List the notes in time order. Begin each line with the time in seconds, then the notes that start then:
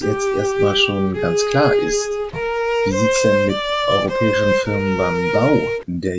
0.01 G4
1.13 G#4
2.34 A#4
2.91 C5
3.49 D5
4.08 C5
4.64 A#4